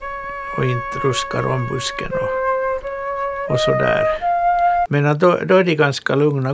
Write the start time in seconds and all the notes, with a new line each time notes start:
0.00 C#5
2.10 C5
2.82 C#5
3.48 D#5
4.20 F5